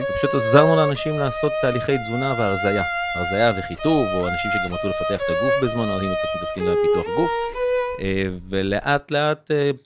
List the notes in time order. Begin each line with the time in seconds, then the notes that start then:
0.00 C#5
0.95 D#5
1.88 F5
3.78 D#5
4.22 F5
4.71 D#5
5.18 C#5
5.63 D#5
6.59 G#4
7.05 A#4
7.53 B4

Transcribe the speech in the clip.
אוקיי. ופשוט עזרנו לאנשים לעשות תהליכי תזונה והרזייה. הרזייה וחיטוב, או אנשים שגם רצו לפתח את הגוף בזמנו, היינו קצת מתעסקים גם בפיתוח גוף. אה, ולאט לאט אה,